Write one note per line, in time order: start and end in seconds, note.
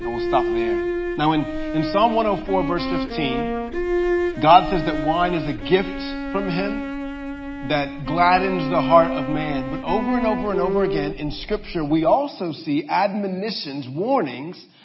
0.00 1.19 F4
1.19 2.43 D#4
2.46 2.76 C#4
2.76 3.07 C4
3.09 3.71 A#3
3.73 4.34 F4
4.34 5.57 D#4
5.59 8.04 C#4
8.04 9.85 C4
9.85 10.47 B3
10.51 11.13 G3